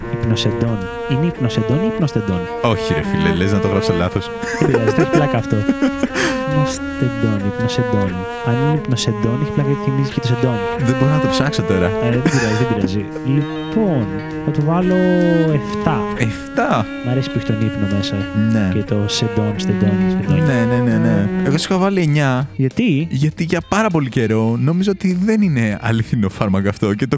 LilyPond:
\new Staff \with { instrumentName = "cello" } { \time 4/4 \tempo 4 = 89 ais,4 ais4 a4 ais4 | a8 g8 a4 ais4 c'4 | cis'4 c'4 cis'4 b4 | ais4 gis2 ais4 |
c'4 a4 ais4 dis4~ | dis2 dis'4 gis4 | cis'1 | ais4 fis4 b4 e8 fis8 | }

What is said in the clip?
Υπνοσεντών. Είναι υπνοσεντών ή υπνοστεντών. Όχι, ρε φίλε, λες να το γράψα λάθος. Δεν πειράζει, θα έχει πλάκα αυτό. Υπνοστεντών, υπνοσεντών. Αν είναι υπνοσεντών, έχει πλάκα γιατί θυμίζει και το σεντόνι. Δεν μπορώ να το ψάξω τώρα. Ε, δεν πειράζει, δεν πειράζει. Λοιπόν, θα του βάλω 7. 7. Μ' αρέσει που έχει τον ύπνο μέσα. ε. Ναι. Και το σεντόν, σεντόνι, σεντόνι. Ναι, ναι, ναι, ναι. Εγώ σου είχα βάλει 9. Γιατί; Γιατί για πάρα πολύ καιρό νόμιζα ότι δεν είναι αληθινό φάρμακο αυτό και το